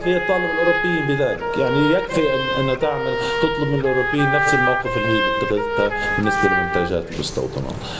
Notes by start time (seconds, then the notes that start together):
0.00 G#4
1.40 A#4
2.08 C5
2.80 A#4
3.84 G#4
4.17 G4
4.84 C5
5.55 A#4
5.89 G#4
6.23 G4